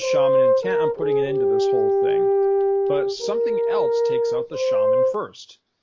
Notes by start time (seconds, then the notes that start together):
0.00 C5
0.62 A#4
0.97 G#4
1.25 G4
3.19 A#4
4.51 C5